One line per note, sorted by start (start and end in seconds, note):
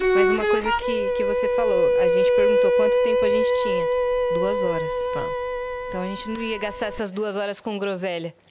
0.00 0.38 F#4
0.40 0.61 G#4
0.64 0.81 A#4
0.81 6.98 B4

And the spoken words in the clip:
Mas uma coisa que, que você falou, a gente perguntou quanto tempo a gente tinha. Duas horas. Tá. Então a gente não ia gastar essas duas horas com groselha.